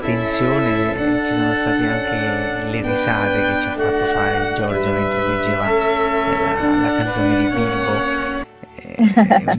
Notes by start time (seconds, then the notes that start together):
0.00 C#4 E4 A4 E5
0.97 D4 F#5
1.88 C#4
2.82 B3 B4 G5
3.75 A3 F#4 F#5
4.68 G3 B4 E5
5.63 A3 C#4 A4
6.56 D4 F#5
7.05 B4
7.50 A#3 C#4 C#5